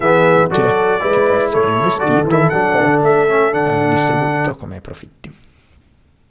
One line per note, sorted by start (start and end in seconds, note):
0.00 0.49 E3
0.00 0.50 B3
0.00 0.49 G#4
0.00 0.49 E5
0.50 1.01 F#3
0.50 1.00 F#4
0.50 1.01 A4
0.50 1.51 D5
1.00 1.51 G#3
1.00 1.98 E4
1.00 1.51 B4
1.51 2.01 A3
1.51 4.51 A4
1.51 1.99 C#5
1.98 2.23 D3
1.98 2.24 F#4
1.98 2.24 D5
2.23 2.49 E3
2.30 2.52 E4
2.30 2.49 E5
2.49 2.77 F#3
2.49 3.28 D4
2.49 2.99 F#5
2.78 3.02 D3
3.02 3.53 A3
3.02 3.53 E5
3.28 3.51 C#4
3.51 4.51 D3
3.51 4.51 D4
3.51 4.51 F#5